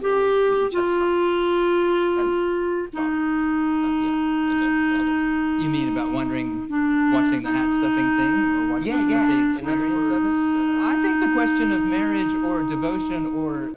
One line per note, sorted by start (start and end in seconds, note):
0.00 0.71 G4
0.71 2.88 F4
2.93 6.69 D#4
6.69 7.41 D4
7.41 8.86 D#4
8.87 9.59 D4
9.61 13.74 D#4